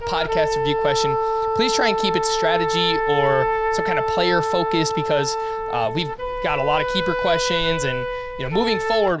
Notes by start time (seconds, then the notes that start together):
0.00 A#4
0.27 A4
6.18 B4
8.51 A4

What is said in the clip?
Podcast review question, please try and keep it strategy or some kind of player focused because uh, we've got a lot of keeper questions and you know moving forward